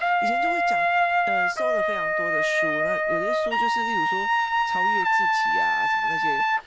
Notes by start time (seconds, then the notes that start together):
0.00 F5
1.56 D#5
3.51 A#5
5.04 A5